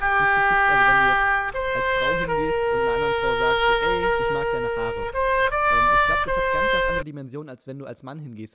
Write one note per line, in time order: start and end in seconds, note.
0.00 1.52 G4
1.54 2.28 C5
2.28 5.12 A#4
5.13 5.50 C5
5.50 6.26 D5
6.26 7.02 C5